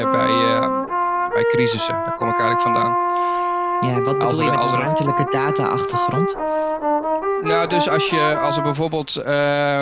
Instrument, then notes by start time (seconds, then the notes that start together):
trombone
0.00 C4
0.88 F4
1.31 A#4
1.77 E4
2.20 F4
3.92 G4
4.40 F4
4.83 D#4
5.05 F4
5.26 G4
5.91 F4
6.12 G4
6.38 D#4
6.80 D4
7.02 D#4
7.21 G4
7.44 G#4
7.70 D4
7.88 G4
8.10 F4
8.33 E4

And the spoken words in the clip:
uh, bij, uh, bij crisissen? Daar kom ik eigenlijk vandaan. Ja, wat bedoel er, je met een ruimtelijke data-achtergrond? Nou, dus als je, als er bijvoorbeeld,